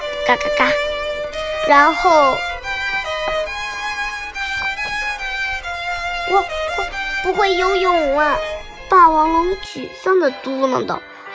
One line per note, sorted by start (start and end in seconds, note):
0.00 1.29 D5
1.32 1.72 D#5
1.72 2.58 F5
2.63 3.04 G5
3.04 3.46 D#5
3.46 4.32 G#5
4.34 4.76 G5
4.76 5.18 G#5
5.18 5.61 G5
5.63 6.48 F5
6.48 6.68 D#5
6.68 6.89 F5
6.91 7.33 G5
7.33 8.18 F5
8.18 8.61 D#5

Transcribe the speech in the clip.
嘎嘎嘎。然后我我不会游泳啊！霸王龙沮丧的嘟囔道